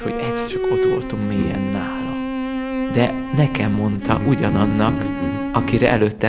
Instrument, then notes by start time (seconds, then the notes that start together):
viola
0.00 A#3
0.50 F#4
0.99 C4
4.00 C#4